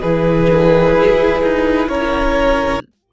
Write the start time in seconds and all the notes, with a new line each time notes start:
0.00 E3 E4 G#4 B4
0.95 E4
1.42 D#4
1.87 C#4 A#4 C#5